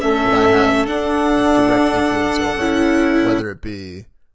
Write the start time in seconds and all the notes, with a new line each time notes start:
0.00 A3 C#4 A4 E5
0.86 D4 F#5
2.56 C#4 E4